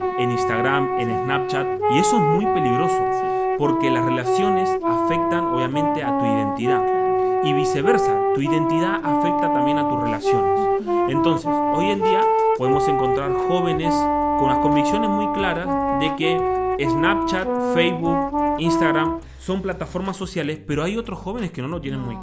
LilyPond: \new Staff \with { instrumentName = "saxophone" } { \time 4/4 \tempo 4 = 100 fis'2. gis'4 | fis'2 e'4 fis'4 | e'4. d'8 cis'4 fis'4~ | fis'4 g'4 e'4 d'4~ |
d'4 g'4 f'8 e'8 d'4 | a'4 g'4 fis'4 d'4~ | d'2 cis'4 fis'4 | e'4 b4 cis'8 d'8 e'4 | }